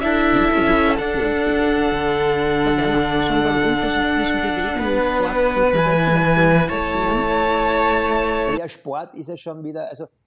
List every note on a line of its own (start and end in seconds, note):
0.00 0.50 D4
0.00 0.97 E4
0.00 4.78 A4
0.00 0.95 E5
0.52 0.99 C#4
0.97 5.72 D4
0.97 1.91 D4
0.97 5.74 F#5
1.91 3.82 D3
3.82 4.77 D4
4.78 5.72 B3
4.78 6.68 B4
5.72 6.68 E3
5.72 8.57 E4
5.72 6.68 G#5
6.68 8.57 A3
6.68 8.57 C#5
6.68 8.57 A5